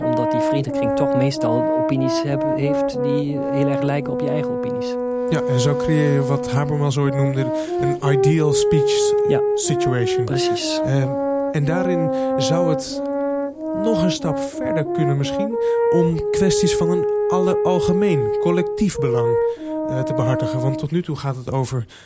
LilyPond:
\new Staff \with { instrumentName = "horn" } { \time 4/4 \tempo 4 = 92 dis'4 cis'4 dis'4 e'8 dis'8 | cis'8 b8 cis'4 b2~ | b2~ b8. cis'8 dis'8 f'16~ | f'16 g'8 gis'2 f'8 fis'8 f'16~ |
f'16 dis'8 cis'4 c'2 cis'16~ | cis'8. dis'4 cis'8 dis'8 f'8 cis'8 ais'16~ | ais'8. gis'2.~ gis'16~ | gis'4 ais'4 dis'2 | }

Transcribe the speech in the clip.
Omdat die vriendenkring toch meestal opinies heb, heeft die heel erg lijken op je eigen opinies. Ja, en zo creëer je wat Habermas ooit noemde een ideal speech ja, situation. Precies. Um, en daarin zou het nog een stap verder kunnen misschien om kwesties van een alle algemeen collectief belang uh, te behartigen. Want tot nu toe gaat het over